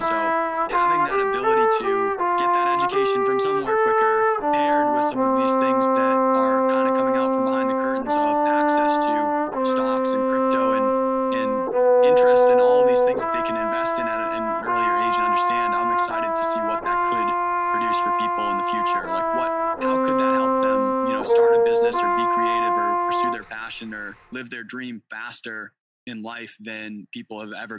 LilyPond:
\new Staff \with { instrumentName = "trombone" } { \time 4/4 \tempo 4 = 82 e'4 f'8 g'8 a'8 g'8 f'4 | g'4 a'4 d'4 c'4~ | c'2. d'4~ | d'4 c'2. |
b2 e'2 | f'2 e'4 f'4~ | f'2 e'4 c'4~ | c'4 ais4 f'2 | }